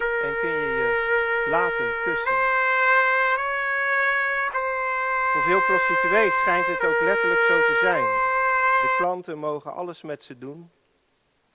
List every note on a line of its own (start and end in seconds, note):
0.00 2.25 A#4
2.25 3.37 C5
3.37 4.50 C#5
4.53 6.79 C5
6.79 7.92 A#4
7.93 9.04 C5